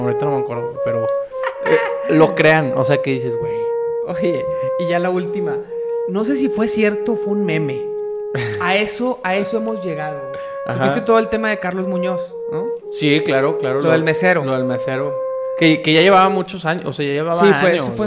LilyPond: \new Staff \with { instrumentName = "horn" } { \time 4/4 \tempo 4 = 117 gis'4 ais'8 cis''4 c''8 cis''4~ | cis''4 c''4 ais'2 | c''2 gis'4 ais'4 | gis'1~ |
gis'2 cis''2~ | cis''2. c''4 | ais'4 gis'2 ais'4 | c''2. ais'8 gis'8 | }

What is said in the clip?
ahorita no me acuerdo, güey, pero eh, lo crean, o sea, que dices, güey. Oye, y ya la última. No sé si fue cierto o fue un meme. A eso, a eso hemos llegado. Supiste todo el tema de Carlos Muñoz, ¿no? Sí, claro, claro. Lo del mesero. Lo del mesero. Que, que ya llevaba muchos años, o sea, ya llevaba Sí, fue, años, eso fue